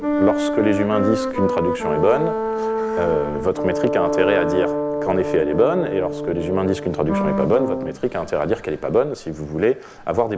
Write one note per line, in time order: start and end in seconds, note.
0.00 0.88 D4
0.89 1.33 C4
1.33 1.77 B3
1.79 3.52 A3
3.52 7.05 D3
7.07 7.49 G3
7.49 7.93 C3